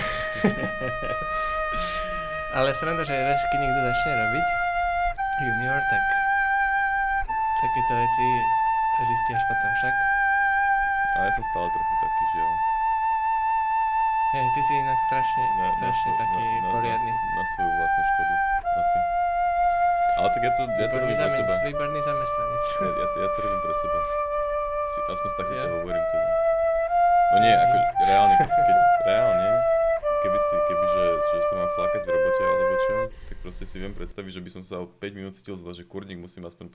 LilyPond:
\new Staff \with { instrumentName = "flute" } { \time 4/4 \tempo 4 = 58 dis''2. f''4~ | f''4 g''2 a''4~ | a''4 g''2 a''4~ | a''1~ |
a''4 g''4 f''2 | e''4 d''2.~ | d''4 e''4 f''4 g''8 f''8 | e''4 d''2 c''4 | }